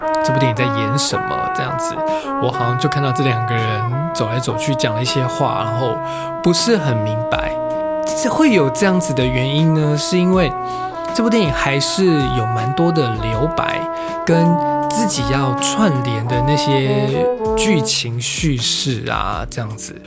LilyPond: \new Staff \with { instrumentName = "trombone" } { \time 4/4 \tempo 4 = 107 dis'4 cis'4 fis'4 e'8 dis'8 | cis'8 fis'2~ fis'8 e'4 | dis'4 e'2. | dis'1~ |
dis'4. e'4 fis'4 e'8~ | e'4. fis'2 e'8~ | e'4. d'4. cis'4~ | cis'4 d'4 gis8 b8 a4 | }